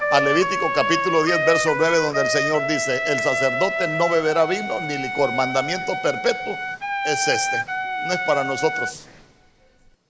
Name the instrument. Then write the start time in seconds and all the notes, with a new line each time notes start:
trumpet
0.00 D5
0.41 C#5
1.26 D#5
1.67 B4
2.12 D#5
2.53 E5
4.23 F#5
6.80 G5
7.67 F#5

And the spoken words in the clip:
Levítico capítulo 10, verso 9, donde el Señor dice, el sacerdote no beberá vino ni licor, mandamiento perpetuo es este, no es para nosotros.